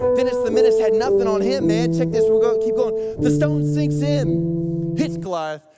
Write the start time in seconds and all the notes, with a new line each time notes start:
0.00 B3
0.52 A3
1.05 G3
1.60 E3
2.11 A3
3.18 D3
4.22 E3